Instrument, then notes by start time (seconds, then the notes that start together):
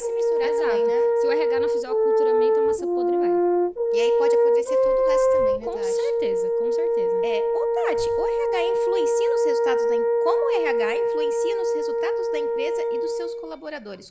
horn
0.00 A#4
1.87 A4
2.78 F4
3.75 A#4
4.65 C5
5.62 A#4